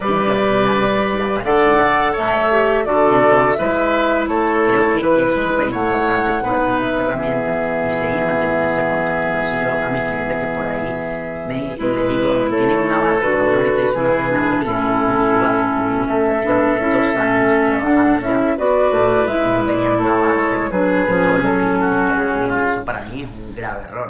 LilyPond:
<<
  \new Staff \with { instrumentName = "flute" } { \time 4/4 \tempo 4 = 84 d''2 fis''4 e''4 | d''4 e''4 cis''4 b'4 | fis''4. e''2~ e''8~ | e''1~ |
e''8 b'4 cis''4 b'4.~ | b'8 a'2 e''4.~ | e''4 fis''8 e''8 d''4 e''8 d''8 | cis''4 b'4 a'4 gis'4 | }
  \new Staff \with { instrumentName = "oboe" } { \time 4/4 b'2 d''4 cis''4 | a'4 b'4 a'4 b'4 | cis''4 b'4 gis'2~ | gis'1~ |
gis'8 b'4 a'2 gis'8~ | gis'8 e'2 a'4.~ | a'2 b'2 | a'4 gis'4. fis'4 f'8 | }
  \new Staff \with { instrumentName = "clarinet" } { \time 4/4 g'2 a'4. g'8 | fis'4 e'2.~ | e'4 dis'4 b2~ | b1~ |
b8 e'2 fis'4 e'8 | d'8 cis'2~ cis'8 d'8 e'8 | cis'4 d'8 e'8 fis'4 e'4~ | e'4 d'8 cis'2~ cis'8 | }
  \new Staff \with { instrumentName = "bassoon" } { \time 4/4 g2 d4 a4 | d4 gis4 a4 e8 gis8 | a4 b4 e2~ | e1~ |
e8 gis4 a4 d4 e8~ | e8 a,2 a8 b8 cis'8 | a4 d'8 cis'8 b8 a8 gis4 | a8 gis8 fis8 f8 fis4 cis4 | }
>>